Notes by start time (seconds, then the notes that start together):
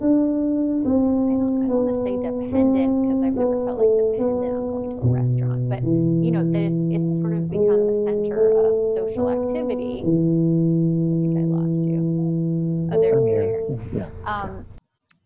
0.00 D4
0.85 C4
1.67 B3
2.52 C4
3.36 B3
3.77 A3
4.18 B3
5.02 B2
5.83 E3
7.53 G#3
8.34 A3
9.16 B3
10.03 E3
12.91 A3